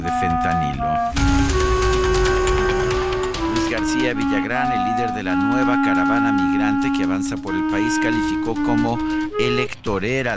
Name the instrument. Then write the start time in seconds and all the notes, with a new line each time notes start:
clarinet
0.00 B3
0.75 A#3
1.13 C#4
1.49 F#4
3.36 E4
3.72 D#4
4.10 C#4
4.47 B3
5.22 C#4
7.44 D#4
8.51 D4
8.90 D#4
9.30 G#4